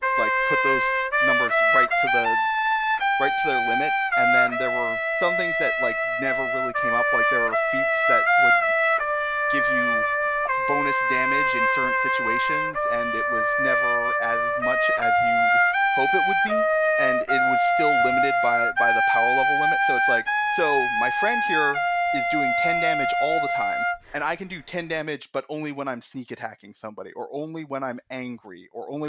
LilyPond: \new Staff \with { instrumentName = "trumpet" } { \time 4/4 \tempo 4 = 80 c''4. d''8 e''8 f''16 g''16 a''4 | g''4. f''8 e''2~ | e''4 d''4 e''4 f''8 e''8 | d''2 c''2~ |
c''4 d''2~ d''8 dis''8 | f''4 g''4 dis''4 f''4~ | f''4 g''2 gis''4~ | gis''4 f''2. | }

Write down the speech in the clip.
like put those numbers right to the right to their limit. And then there were some things that like never really came up. Like there were feats that would give you bonus damage in certain situations and it was never as much as you'd hope it would be and it was still limited by by the power level limit so it's like so my friend here is doing 10 damage all the time and I can do 10 damage, but only when I'm sneak attacking somebody, or only when I'm angry, or only